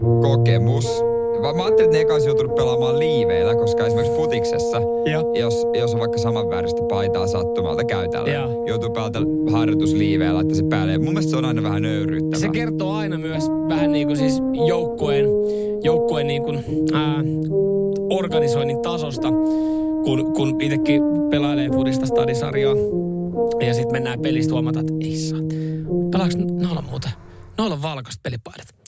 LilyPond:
\new Staff \with { instrumentName = "tuba" } { \time 4/4 \tempo 4 = 72 ais,4 ais4 a4 ais4~ | ais1~ | ais2. dis4~ | dis1 |
dis'8 d'8 c'8 ais8 gis4 ais4 | dis4 g4 ais4 dis'4~ | dis'4 d'4 c'8 ais8 gis8 f8 | ais4 dis2 f4 | }